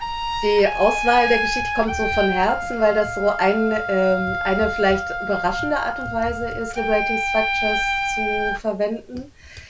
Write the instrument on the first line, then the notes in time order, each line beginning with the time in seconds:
oboe
0.00 A#5
0.64 G#5
1.86 G5
2.47 F5
6.75 G5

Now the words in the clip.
die Auswahl der Geschichte kommt so von Herzen, weil das so ein, ähm, eine vielleicht überraschende Art und Weise ist, Liberating Structures zu verwenden.